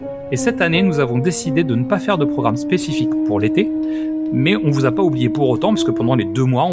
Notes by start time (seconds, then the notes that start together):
0.00 C#4
0.36 C4
0.72 A#3
1.44 C4
2.15 D4
2.87 D#4
5.72 E4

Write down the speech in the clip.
Et cette année, nous avons décidé de ne pas faire de programme spécifique pour l'été, mais on vous a pas oublié pour autant, parce que pendant les deux mois, on